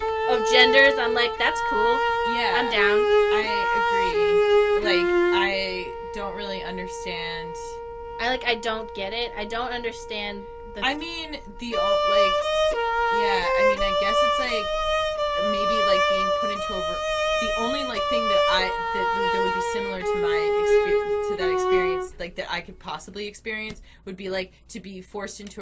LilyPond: \new Staff \with { instrumentName = "violin" } { \time 4/4 \tempo 4 = 87 a'2 ais'2 | gis'4 ais'4 gis'4 f'4 | ais'1~ | ais'1~ |
ais'4 d''4 dis''8 ais'4 c''8 | d''4 dis''4 d''2 | dis''2 d''4 ais'4~ | ais'4 gis'2 fis'4 | }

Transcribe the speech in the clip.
of genders i'm like that's cool yeah i'm down I agree. Like I don't really understand. i like i don't get it i don't understand the I mean the like yeah. I mean I guess it's like maybe like being put into a the only like thing that I that that would be similar to my experience to that experience like that I could possibly experience would be like to be forced into